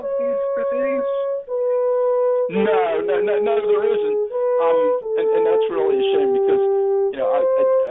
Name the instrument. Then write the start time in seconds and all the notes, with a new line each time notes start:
horn
0.00 C#5
1.47 B4
2.51 A4
2.89 G#4
4.30 B4
5.01 A4
5.71 G4
7.18 C5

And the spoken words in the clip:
of these proceedings? No, no, no, no, there isn't. Um, and and that's really a shame because you know I at